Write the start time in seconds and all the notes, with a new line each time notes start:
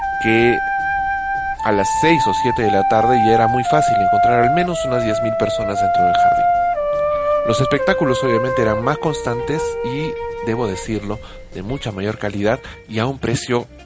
0.00 G5
1.57 A5
2.61 G5
3.63 F5
4.68 E5
5.71 F5
6.74 D5
7.78 C5
8.81 A#4